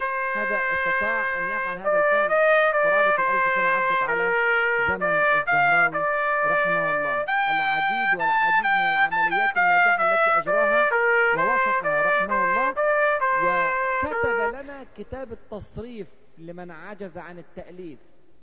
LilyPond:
\new Staff \with { instrumentName = "trumpet" } { \time 4/4 \tempo 4 = 132 c''1 | d''4 dis''4 d''4 c''4~ | c''4 ais'2 d''4 | f''4 d''2. |
g''2 a''4 g''4 | a''8 g''8 f''4 e''4 d''4 | ais'4 c''4 d''4 c''4 | d''4 c''2 ais'4 | }